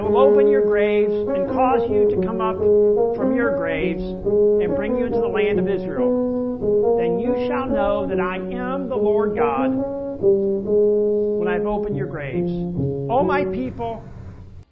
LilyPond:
\new Staff \with { instrumentName = "tuba" } { \time 4/4 \tempo 4 = 141 gis2. cis'8 c'8 | ais8 gis8 fis4 gis4 ais8 c'8 | cis'4 fis4 gis4 cis'8 b8 | ais8 gis8 fis4 b4. gis8 |
ais4 b4 cis'4 fis4~ | fis4 gis4 ais8 c'8 cis'4 | g4 gis2. | cis4 f4 cis4 fis4 | }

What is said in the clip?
will open your graves and cause you to come up from your graves and bring you into the land of Israel. Then you shall know that I am the Lord God when I've opened your graves. O my people,